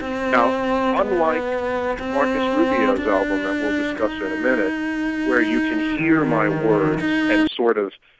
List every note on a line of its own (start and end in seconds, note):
0.00 0.97 C4
0.97 1.97 B3
1.98 2.96 C4
2.96 3.96 D4
3.98 5.98 D#4
5.99 6.99 D#3
7.00 7.47 D#4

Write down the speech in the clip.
Now, unlike Marcus Rubio's album that we'll discuss in a minute, where you can hear my words and sort of